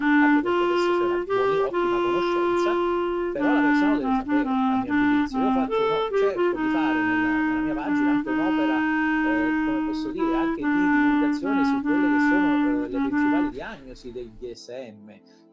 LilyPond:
\new Staff \with { instrumentName = "clarinet" } { \time 4/4 \tempo 4 = 142 d'4 f'2 g'4 | f'1 | d'4. c'8 d'8 c'4 d'8~ | d'8 c'4 a'4 g'8 f'8 dis'8~ |
dis'2~ dis'8 d'4 dis'8~ | dis'1 | e'4 d'2 cis'4 | d'2~ d'8 cis'8 d'4 | }